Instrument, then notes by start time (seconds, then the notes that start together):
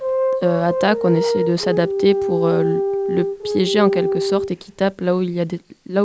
horn
0.00 C5
0.41 C#5
0.66 C5
0.87 A#4
1.59 G#4
1.80 G4
3.40 G#4
3.62 G4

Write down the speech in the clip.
euh, attaque, on essaie de s'adapter pour euh, le- piéger en quelque sorte et qu'il tape là où il y a, des- là